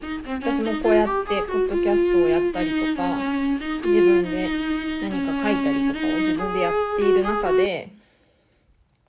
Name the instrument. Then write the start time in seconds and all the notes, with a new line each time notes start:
viola
0.02 D#4
0.25 C4
0.41 C#4
0.65 D#4
0.84 F4
1.05 G4
1.27 G#4
1.48 F#4
1.72 F4
2.53 D#4
2.95 C#4
3.60 D#4
3.83 F4
4.24 D#4
5.11 C#4
5.93 D#4
6.38 G#4
7.01 F#4
7.24 G#4
7.45 F#4